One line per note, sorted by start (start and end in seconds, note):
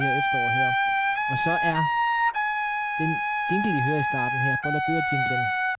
0.00 1.15 G5
1.16 1.73 G#5
1.74 2.32 A#5
2.33 4.62 G#5
4.62 5.75 F#5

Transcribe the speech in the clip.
her efterår her. Og så er den jingle, I hører i starten her, Bold og Bøger-jinglen,